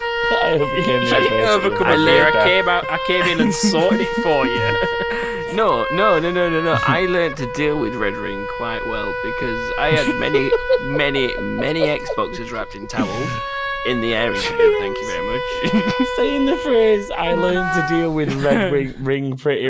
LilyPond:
\new Staff \with { instrumentName = "oboe" } { \time 4/4 \tempo 4 = 106 ais'4 c''2 ais'4~ | ais'4 c''4 ais'2~ | ais'2 c''4 cis''4~ | cis''4 b'2.~ |
b'1~ | b'2. cis''4~ | cis''4 b'8 ais'8 b'2~ | b'2~ b'8 ais'8 fis'4 | }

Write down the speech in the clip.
I overcame you the didn't adversity overcome of a I fear. I came out. I came in and sorted it for you. No, no, no, no, no, no. I learned to deal with Red Ring quite well because I had many, many, many Xboxes wrapped in towels in the airing cabinet. Thank you very much. Saying the phrase, I learned to deal with red ring, ring pretty.